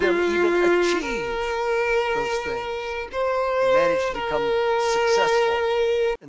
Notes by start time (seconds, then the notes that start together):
0.00 F4
1.01 A#4
3.11 C5
4.14 A#4